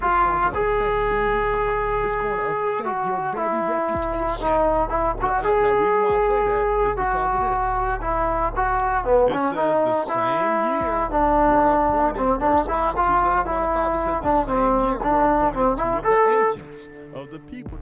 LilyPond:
\new Staff \with { instrumentName = "trombone" } { \time 4/4 \tempo 4 = 116 f'4 gis'2.~ | gis'4. fis'4 e'4.~ | e'8 dis'4 e'8 fis'8 gis'4.~ | gis'4. fis'2 e'8~ |
e'8 fis'4 b8 cis'8 dis'4 e'8~ | e'4. d'2 c'8 | d'8 e'8 f'4 e'4. d'8 | c'4 d'4 c'8 e'8 a'4 | }